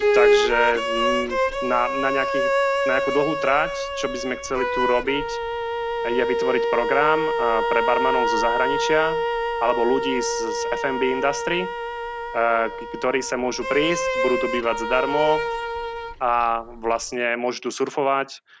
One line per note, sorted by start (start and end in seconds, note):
0.00 0.49 G#4
0.49 0.74 A#4
0.76 1.27 C#5
1.29 1.52 C5
1.52 4.54 C#5
4.54 5.04 B4
5.06 13.61 A#4
13.61 14.62 C5
14.62 16.14 A#4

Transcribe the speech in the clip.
takže mm, na, na, nejakých, na nejakú dlhú trať, čo by sme chceli tu robiť, je vytvoriť program pre barmanov zo zahraničia alebo ľudí z, z F&B industry, ktorí sa môžu prísť, budú tu bývať zadarmo a vlastne môžu tu surfovať,